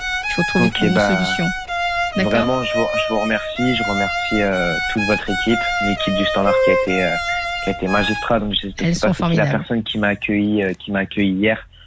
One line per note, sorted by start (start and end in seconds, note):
0.00 0.23 F#5
0.23 0.71 G#5
0.72 1.67 F#5
1.67 2.12 F5
2.12 3.55 D#5
3.55 4.50 F5
4.52 4.97 F#5
4.97 5.20 G#5
5.27 5.49 F#5
5.49 5.96 F5
5.96 6.44 D#5
6.44 6.87 C5
6.87 7.82 F5
7.86 8.34 G#5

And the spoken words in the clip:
Il faut trouver une bah, solution. Vraiment, je vous, je vous remercie. Je remercie euh, toute votre équipe, l'équipe du Standard qui a été euh, qui a été magistrat. Donc je sais pas si la personne qui m'a accueilli euh, qui m'a accueilli hier,